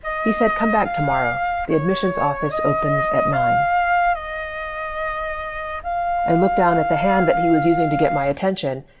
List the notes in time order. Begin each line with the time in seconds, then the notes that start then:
0.03 D#5
0.84 F5
1.68 C#5
2.50 D#5
3.33 F5
4.14 D#5
5.83 F5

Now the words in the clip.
He said, Come back tomorrow. The admissions office opens at nine. I looked down at the hand that he was using to get my attention,